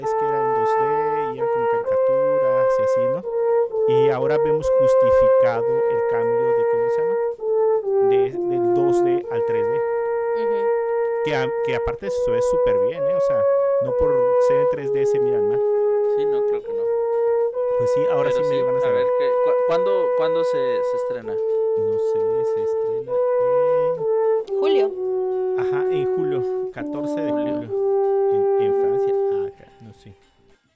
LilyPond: \new Staff \with { instrumentName = "horn" } { \time 4/4 \tempo 4 = 65 a'4. ais'8 c''4. ais'8 | a'8 ais'8 c''4 ais'2 | a'8 g'8 f'4 ais'2~ | ais'4 b'4 cis''4 b'4 |
gis'2 ais'4 b'4~ | b'2. a'4~ | a'4 b'4 a'8 g'8 fis'4~ | fis'4 d'4 g'2 | }